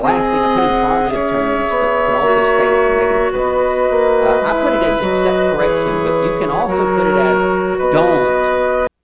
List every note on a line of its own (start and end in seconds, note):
0.00 1.10 C4
0.00 2.23 G#4
0.00 1.14 D#5
0.00 0.56 G#5
0.56 1.09 F#5
1.09 1.66 C#4
1.09 3.32 C#5
1.09 3.31 E5
1.69 2.20 B3
2.20 3.31 A#3
2.20 4.45 F#4
3.32 3.88 B3
3.32 6.65 B4
3.32 4.45 D#5
3.90 4.41 A#3
4.41 4.96 G#3
4.41 5.01 E5
4.47 5.00 E4
5.00 5.55 F#3
5.00 5.55 F#4
5.00 5.57 D#5
5.55 6.66 E3
5.55 6.67 G#4
5.55 7.78 C#5
6.66 7.77 F#3
6.66 8.87 F#4
6.66 7.78 A#4
7.78 8.87 B3
7.78 8.87 B4
7.78 8.87 D#5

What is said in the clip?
last thing I put in positive terms, but you could also state it in negative terms. Uh, I put it as accept correction, but you can also put it as don't